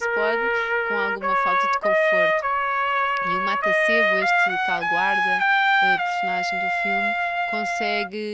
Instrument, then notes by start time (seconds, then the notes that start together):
trumpet
0.00 A#4
1.21 C#5
1.82 D#5
2.42 C#5
3.62 D#5
4.21 F5
4.49 F#5
4.80 G#5
5.40 G5
5.98 F5